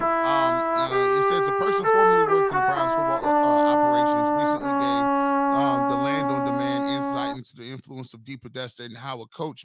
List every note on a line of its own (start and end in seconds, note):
0.00 0.91 E4
0.91 1.83 G4
1.83 2.27 A4
2.27 2.50 G4
2.53 2.76 F#4
2.76 3.22 E4
3.23 4.60 D4
4.60 7.37 C#4